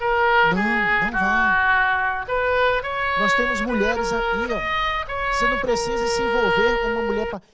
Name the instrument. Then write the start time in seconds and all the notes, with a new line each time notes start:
oboe
0.00 A#4
0.55 G#4
1.12 F#4
2.28 B4
2.83 C#5
3.68 B4
3.94 A#4
4.48 D#5
5.08 C#5
5.67 A#4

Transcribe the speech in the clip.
não, não vá. Nós temos mulheres aí, ó. Você não precisa se envolver uma mulher para.